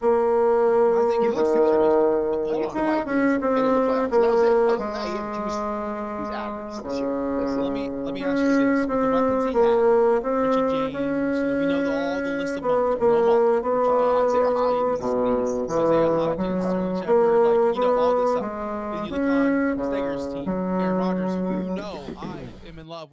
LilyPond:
\new Staff \with { instrumentName = "bassoon" } { \time 4/4 \tempo 4 = 88 ais2 dis2 | dis'8 cis'8 c'4 ais4 gis4~ | gis2 cis2 | cis'4 c'4 ais4 c'4 |
cis'2~ cis'8 b8 ais4 | b2 b,4 e4 | fis4 ais4 b4 gis4 | cis'4 cis4 fis2 | }